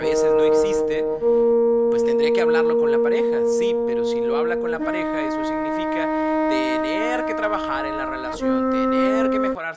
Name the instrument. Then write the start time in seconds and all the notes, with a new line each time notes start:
bassoon
0.00 D#3
1.18 A#3
4.78 D#4
8.38 C4